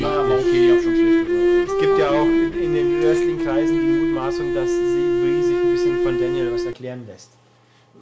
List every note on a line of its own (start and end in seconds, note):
0.00 0.42 G4
0.42 0.83 F4
0.83 1.25 E4
1.26 1.66 F4
1.66 2.08 G4
2.08 2.50 E4
2.53 3.37 F4
3.37 4.21 E4
4.21 6.73 F4